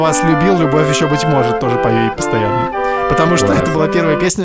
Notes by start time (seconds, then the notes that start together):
0.00 B3 D4 D5 G5
0.31 F5
0.54 C4 G4 C5 E5
1.08 A3 A4 F5
1.60 E3 G4 B4 G5
2.15 D3 F4 F5 A5
2.42 C4 E5
2.71 B3 G4 D5 G5
2.96 F5
3.22 C4 E5
3.50 C5
3.76 G3 B4 D5
4.05 F4